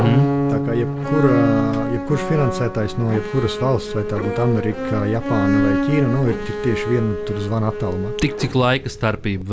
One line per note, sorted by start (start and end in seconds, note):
0.00 1.02 C#3
1.02 2.08 C#4
2.08 3.12 F#3
3.12 4.18 G#3
4.21 4.72 A#3
4.72 5.20 C4
5.20 6.25 C#4
6.29 8.39 G#3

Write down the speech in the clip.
-hmm. Tā kā jebkura, jebkurš finansētājs no jebkuras valsts, vai tā būtu Amerika, Japāna vai Ķīna, nu, ir tieši viena zvana attālumā. Tik cik laika starpība,